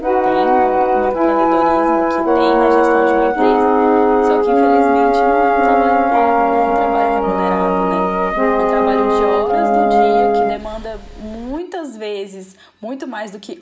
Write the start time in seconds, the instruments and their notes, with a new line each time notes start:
0.00 bassoon D#4, saxophone F#4 B4, flute F#5
1.12 saxophone E4, bassoon E4, flute G#5
2.23 bassoon A#3, saxophone C#5, flute F#5
3.32 bassoon C4, saxophone D#4 G#4
4.45 bassoon C#4, saxophone C#4, flute F5
5.56 bassoon C4
6.10 bassoon A#3, saxophone A#4
6.66 bassoon G#3
7.21 bassoon F#3, flute D#5
8.33 bassoon G#3, saxophone C4 G#4
9.44 bassoon C#3, saxophone G#3, flute F5